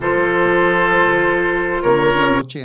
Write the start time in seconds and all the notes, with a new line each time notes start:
0.00 F3 F4 A4 C5
1.82 A#3 A#4 C#5
2.14 C#4